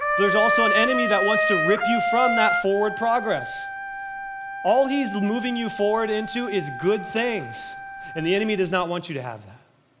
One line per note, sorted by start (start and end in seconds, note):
0.00 0.88 D5
0.88 1.76 D#5
1.80 2.64 F5
2.64 8.81 G5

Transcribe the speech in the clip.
There's also an enemy that wants to rip you from that forward progress. All he's moving you forward into is good things, and the enemy does not want you to have that.